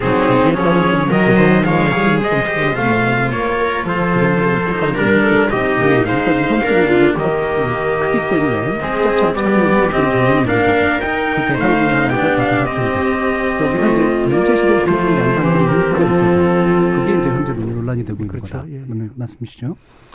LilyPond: <<
  \new Staff \with { instrumentName = "trumpet" } { \time 4/4 \tempo 4 = 109 gis'4 cis''4 dis''4 f''4 | dis''4 f''4 cis''4 c''4~ | c''4 ais'4 dis''4 f''4~ | f''4 dis''2.~ |
dis''4 d''4 dis''4 f''4 | g''4 f''4 g''8 f''8 dis''4~ | dis''2 d''4 c''4~ | c''8 ais'8 a'2. | }
  \new Staff \with { instrumentName = "viola" } { \time 4/4 dis'4 gis'4 ais'8 c''8 cis''4 | c''2~ c''8 ais'8 a'4~ | a'4 ais'8 a'8 g'4 c''4 | ais'8 f'8 g'2. |
gis'4 g'2 ais'4~ | ais'4 c''4 g'2~ | g'4 f'2. | g'4 f'2. | }
  \new Staff \with { instrumentName = "cello" } { \time 4/4 c'4 cis'4 fis4 gis8 gis'8~ | gis'8 g'8 f'2.~ | f'8 dis'8 d'4 dis'2 | d'4 ais2. |
c'4 b4 c'4 d'4 | dis'2 d'4 c'4~ | c'2 ais4 a4 | c'1 | }
  \new Staff \with { instrumentName = "double bass" } { \time 4/4 fis4 f4 dis4 f8 g8 | gis4 a4 ais4 f4~ | f4 g4 c'8 ais8 gis4 | ais4 dis2. |
gis4 g4 c'4 ais4 | dis'4 a4 b4 c'4~ | c'4 a4 ais4 f4 | e4 f2. | }
>>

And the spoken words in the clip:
뭐 거기에 따른 좀 조정의 흐름이 좀 최근에 좀 나오는 그, 그 정도로 좀 평가를 좀 할 수 있을 것 같습니다. 예, 일단 유동성이 이제 커, 그 크기 때문에 투자처를 찾는 흐름들은 당연히 있는 거고 그 대상 중에 하나가 가상화폐인데 여기서 이제 문제시될 수 있는 양상들이 일부가 있어서 그게 이제 현재 논란이 되고 있는 그렇죠. 거다라는 말씀이시죠.